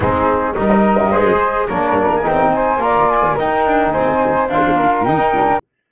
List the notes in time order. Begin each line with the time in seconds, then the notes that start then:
0.00 G#3 C4 D#4 G#4
0.54 G3 D#4 A#4 D#5
1.11 G#3 G#4 C5
1.67 A#3 D4 A#4 C#5
2.15 G#5
2.22 C4 D#4 G5
2.53 C5 G#5
2.77 A#3 F4 A#5
2.83 D5
3.09 G#5
3.34 D#4 A#4 G5
3.66 D4
3.91 C4 C5 G#5
4.48 D4 F4 F5
4.77 A#4
5.04 D#4 G5
5.34 D4